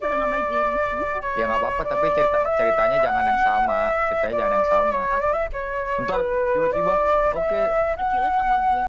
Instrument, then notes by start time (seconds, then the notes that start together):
flute
0.00 D5
1.21 C#5
1.84 D5
2.45 E5
3.06 F#5
3.67 E5
4.31 D5
4.91 C#5
5.20 D5
5.32 E5
5.52 C#5
6.12 B4
6.72 D5
7.34 E5
7.96 F#5